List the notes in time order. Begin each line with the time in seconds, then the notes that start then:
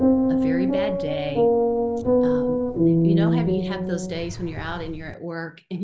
0.00 C4
0.68 C#4
1.35 A#3
2.05 B3
2.76 E3
3.45 F#3